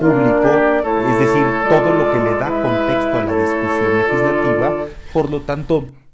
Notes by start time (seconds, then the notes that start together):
0.00 A#3 D4 F4 D5
0.42 G4
0.82 A3 E4 A4 C#5
1.62 G#3 F4 D5
2.43 E4 B4 E5
3.27 A3 A4 C#5
4.05 D3 F4 D5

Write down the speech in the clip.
público, es decir, todo lo que le da contexto a la discusión legislativa. Por lo tanto,